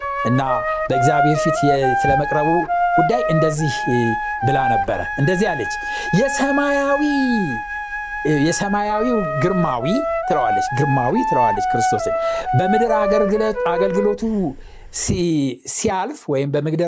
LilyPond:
\new Staff \with { instrumentName = "flute" } { \time 4/4 \tempo 4 = 135 cis''4 dis''4 f''4 dis''8 f''8 | g''4 gis''4 f''4 dis''4 | gis''2 g''4 gis''4~ | gis''1~ |
gis''1 | dis''2 e''4 fis''4 | gis''4 a''4 fis''4 e''4 | fis''4 d''4 cis''8 b'4. | }